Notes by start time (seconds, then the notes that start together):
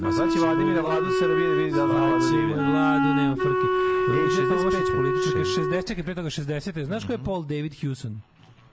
0.00 E4
0.86 F#4
1.69 E4
2.53 C#4
3.36 F#4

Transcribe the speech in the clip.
da, zvaće Vladimira Vladu Srbije da vidi da zna i Divljana. Vladu, nema frke. Ruđa 65. Tomašić, političarka, 60, čekaj, pre toga 60. Znaš ko je Paul David Hewson?